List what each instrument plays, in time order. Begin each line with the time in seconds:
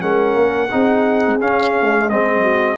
0.00 tuba G#3, trombone C#4, horn A#4, trumpet F#5
0.34 tuba A#3
0.70 tuba C4, trombone D#4, horn G#4
1.40 trombone C#4, tuba C#4, trumpet F5
2.08 tuba G#3, trombone C4, trumpet D#5
2.41 horn F#4